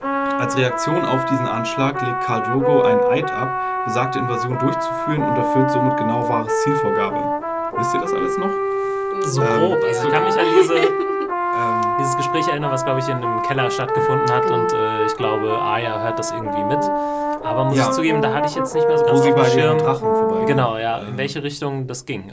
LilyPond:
\new Staff \with { instrumentName = "trombone" } { \time 4/4 \tempo 4 = 93 cis'4 e'2 fis'4 | b4 fis'2 e'4 | d'2 a'4 d'8 e'8 | f'8 g'2 a'8 ais'8 a'8~ |
a'8 g'4 f'2 e'8~ | e'8 f'8 g'8 a'2 g'8 | f'8 e'4 d'4. dis'8 c'8 | a8 d'16 c'16 ais2 a4 | }